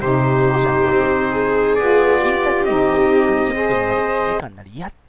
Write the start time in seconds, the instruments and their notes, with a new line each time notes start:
0.00 double bass C3, saxophone D#4, viola G4, trumpet C5
0.89 double bass C4
1.31 viola G#4
1.75 double bass B3, saxophone F4, trumpet D5
2.20 viola G4
2.64 double bass C4, saxophone D#4, trumpet D#5
3.53 saxophone G#4, viola C5